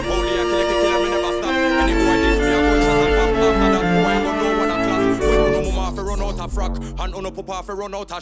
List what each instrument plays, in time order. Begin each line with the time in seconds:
0.00 cello A#3, viola F4, violin D5 A#5
1.43 cello C4, viola E4, violin C5 G5
1.69 violin A#4
1.89 cello C#4, violin A4 A5
2.37 cello D4, viola D4, violin F5
2.82 cello D3
3.09 cello D4
3.29 cello A3, viola C#4, violin E5
3.54 cello G3
3.80 cello F3, viola D4, violin F5
4.03 cello G3
4.23 cello A3, violin E5
4.71 cello A2, viola C#4
4.94 violin G4
5.18 cello D3, viola A3, violin F#4 D5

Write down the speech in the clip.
Holy I kill a killer, me never stop. Any boy diss me, a gunshot a pop. After that boy, I go know one o'clock. When uno mama fi run out a frock, and uno papa fi run out a